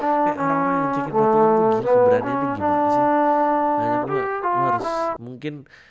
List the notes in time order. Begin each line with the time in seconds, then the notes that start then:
0.00 D4
0.35 C#4
1.10 A3
1.83 B3
2.23 C#4
2.59 D4
4.07 G4
4.42 F4
4.82 E4